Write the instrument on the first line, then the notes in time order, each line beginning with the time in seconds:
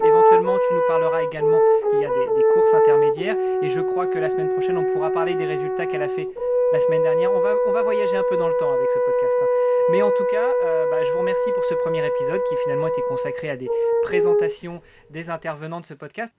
horn
0.00 A4
0.44 B4
1.38 A4
1.82 G#4
2.05 B4
2.27 A4
3.17 F#4
6.36 B4
13.65 A#4
14.09 G#4